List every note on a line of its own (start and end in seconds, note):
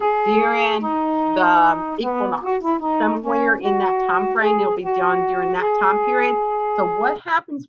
0.00 0.79 G#4
0.79 1.99 D#4
2.00 2.40 B3
2.41 2.60 F#4
2.60 2.79 E4
2.79 3.19 D#4
3.20 3.60 C#4
3.60 4.39 F#4
4.39 4.79 G#4
4.80 5.58 F#4
5.58 7.18 G#4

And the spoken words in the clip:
during the equinox. Somewhere in that time frame, it'll be done during that time period. So what happens